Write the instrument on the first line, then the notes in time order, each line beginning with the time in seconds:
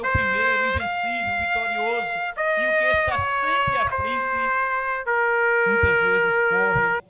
trumpet
0.03 C5
0.79 F5
2.36 D#5
3.11 C#5
3.91 C5
5.05 A#4